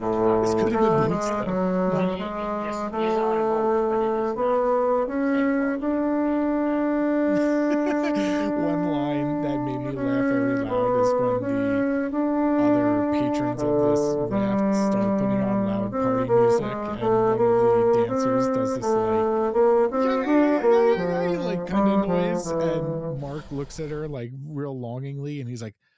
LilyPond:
\new Staff \with { instrumentName = "bassoon" } { \time 4/4 \tempo 4 = 83 a,4 a8 gis8 fis4 gis4 | a2 b4 cis'4 | d'1~ | d'4.~ d'16 cis'4 b4 cis'16~ |
cis'8. d'2 d4 g16~ | g2 c'8 ais8 gis8 a8 | ais4 c'4 a4 ais8 c'8 | d'8 ais8 f4 g8 f8 e4 | }